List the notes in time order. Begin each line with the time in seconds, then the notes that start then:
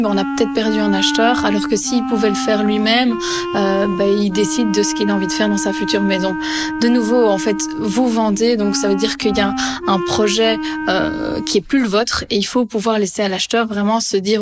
0.00 C#4
0.61 D4
1.82 C4
3.07 F4
4.26 D#4
8.55 C#4
9.18 C4
9.79 F4
10.38 D#4